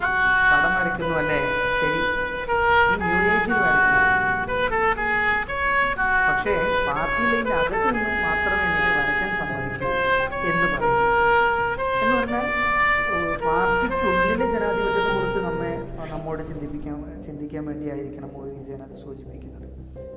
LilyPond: \new Staff \with { instrumentName = "oboe" } { \time 4/4 \tempo 4 = 121 fis'2 b'2~ | b'4 ais'4 gis'4 fis'4~ | fis'4 b'8 a'8 gis'4 cis''4 | fis'4 b'4 cis''4 b'8 a'8 |
gis'2.~ gis'8. c''16~ | c''8. cis''4 ais'2 c''16~ | c''8. d''2~ d''16 ais'4 | c''4 ais'2. | }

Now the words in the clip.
പടം വരയ്ക്കുന്നു അല്ലേ? ശരി. നീ ന്യൂ ഏജിൽ വരയ്ക്കും. പക്ഷേ പാർട്ടി അകത്ത് നിന്ന് മാത്രമേ നിന്നെ വരയ്ക്കാൻ സമ്മതിക്കൂ എന്ന് പറയുന്നുണ്ട് എന്ന് പറഞ്ഞാൽ പാർട്ടിക്കുള്ളിലെ ജനാധിപത്യത്തെക്കുറിച്ച് നമ്മെ നമ്മോട് ചിന്തിപ്പിക്കാൻ ചിന്തിക്കാൻ വേണ്ടിയായിരിക്കണം ഒ വിജയൻ അത് സൂചിപ്പിക്കുന്നത്.